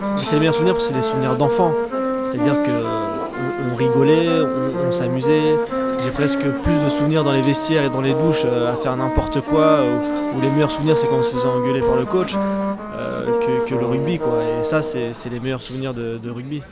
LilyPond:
\new Staff \with { instrumentName = "bassoon" } { \time 4/4 \tempo 4 = 127 g8 a8 ais4 a4 ais4 | c'4 d'4 e'4 f'4 | ais4 c'4 f4 ais4 | c'4 cis'4 d'4 dis'4~ |
dis'4 dis2 dis'4 | d'2 dis'4 ais4 | b4 ais8 gis8 g4 gis4 | ais4 ais,4 dis2 | }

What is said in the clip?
c'est les meilleurs souvenirs parce que c'est les souvenirs d'enfants. C'est-à-dire que on, rigolait, on, s'amusait. J'ai presque plus de souvenirs dans les vestiaires et dans les douches euh, à faire n'importe quoi. euh, où les meilleurs souvenirs, c'est quand on se faisait engueuler par le coach euh, que, que le rugby, quoi. Et ça, c'est c'est les meilleurs souvenirs de, de rugby.